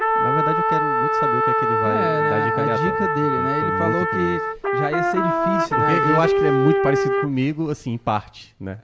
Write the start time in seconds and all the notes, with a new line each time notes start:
0.00 A4
4.63 G4
4.92 F4
5.15 E4
5.71 A4
6.22 G4